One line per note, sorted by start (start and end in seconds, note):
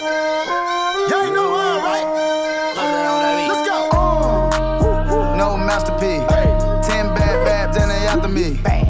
0.00 0.46 D#4
0.48 0.94 F4
0.94 1.83 G4
1.83 2.75 D#4
2.79 3.69 D4
3.69 5.05 D#4
5.05 5.51 D4
5.56 8.31 D#4